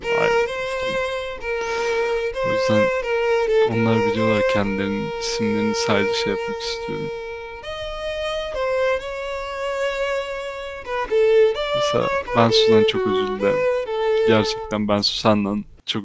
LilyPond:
\new Staff \with { instrumentName = "violin" } { \time 4/4 \tempo 4 = 130 ais'4 c''2 ais'4~ | ais'4 c''4. ais'4 a'8 | ais'4 c''4 ais'2~ | ais'1~ |
ais'8 dis''2 c''4 cis''8~ | cis''2.~ cis''8 b'8 | a'4 d''4 cis''8 b'8 a'4 | fis'4 b'4 a'2 | }